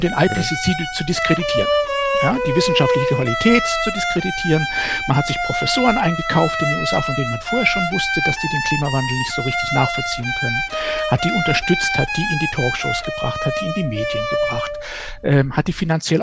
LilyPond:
\new Staff \with { instrumentName = "violin" } { \time 4/4 \tempo 4 = 129 fis''2~ fis''8 e''8 d''4 | cis''4 b'2 e''4~ | e''8 f''8 g''2 f''4~ | f''4 e''2. |
f''4 g''4 a''4 ais''4 | f''2 g''4 dis''4 | f''4 g''4 gis''4 g''8 f''8 | dis''2 d''2 | }